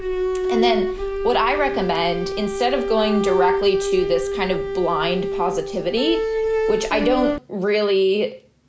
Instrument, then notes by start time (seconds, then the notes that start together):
viola
0.00 F#4
0.97 G4
5.96 A4
6.91 D4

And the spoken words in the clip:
And then what I recommend, instead of going directly to this kind of blind positivity, which I don't really